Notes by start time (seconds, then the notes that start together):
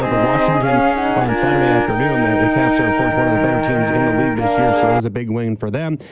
0.00 C4 D#4 G#4 D#5
0.60 C#4 F5
0.94 D#4 F#5
1.26 D4 F4 A#4 G#5
1.87 D#4 G5
3.11 D#3
4.38 A#3 D4 F5
4.71 G#4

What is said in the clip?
over Washington on Saturday afternoon. The, the Caps are, of course, one of the better teams in the league this year, so that was a big win for them.